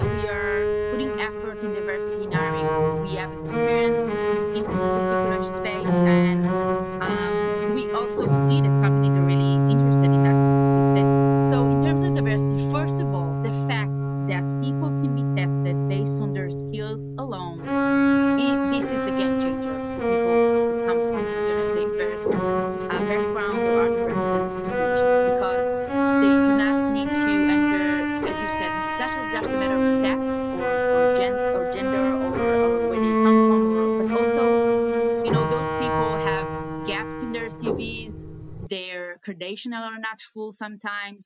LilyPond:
\new Staff \with { instrumentName = "double bass" } { \time 4/4 \tempo 4 = 51 gis2 dis4 ais8 gis8 | fis4 f8 fis8 gis4 cis4~ | cis1~ | cis2. cis'4 |
c'4 ais4 gis4 fis8 gis8 | ais8 fis8 b4 cis'4 d'4 | dis'4 c'4 b4 c'8 ais8 | a4 ais4 dis2 | }